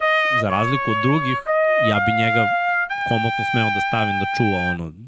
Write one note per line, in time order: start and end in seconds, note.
0.00 0.46 D#5
0.48 1.44 C#5
1.46 1.94 D#5
1.94 2.89 F5
2.89 4.77 G5